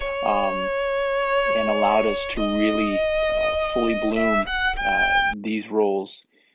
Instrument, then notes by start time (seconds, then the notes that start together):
violin
0.00 C#5
2.36 D#5
4.15 E5
4.46 F#5
4.76 G5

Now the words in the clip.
um, and allowed us to really uh, fully bloom uh, these roles.